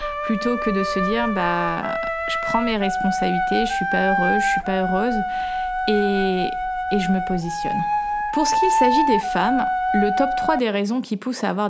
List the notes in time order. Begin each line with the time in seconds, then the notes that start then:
0.00 D5
1.81 E5
2.79 F#5
3.69 G5
4.62 F#5
7.41 G#5
8.31 A5
9.21 F#5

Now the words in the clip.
plutôt que de se dire bah je prends mes responsabilités, je suis pas heureuse, je suis pas heureuse et, et je me positionne. Pour ce qu'il s'agit des femmes, le top 3 des raisons qui poussent à avoir